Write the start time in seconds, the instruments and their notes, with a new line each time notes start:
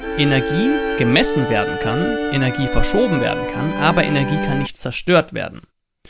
0.00 cello C#4, viola E4, violin A4 G5
1.17 viola D4, cello D4, violin F#5
2.34 cello B3, violin B4
3.51 cello G3, violin G5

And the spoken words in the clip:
Energie gemessen werden kann, Energie verschoben werden kann, aber Energie kann nicht zerstört werden.